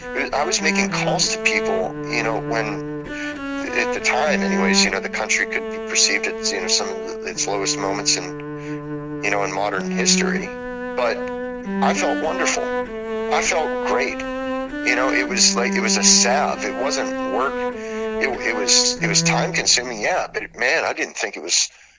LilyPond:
\new Staff \with { instrumentName = "cello" } { \time 4/4 \tempo 4 = 98 b8 a8 g8 e8 a4 d4~ | d4 d'8 cis'8 b8 a8 g4 | a1 | d1 |
fis4 b2 g8 d'8 | c'8 b8 a4 b4 c'4 | d'4 g2 c'4~ | c'8 b8 a4 b4 e4 | }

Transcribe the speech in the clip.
I was making calls to people, you know, when at the time, anyways, you know, the country could be perceived as you know some of the, its lowest moments in, you know, in modern history. But I felt wonderful. I felt great. You know, it was like it was a salve. It wasn't work it, it was it was time consuming, yeah. But man, I didn't think it was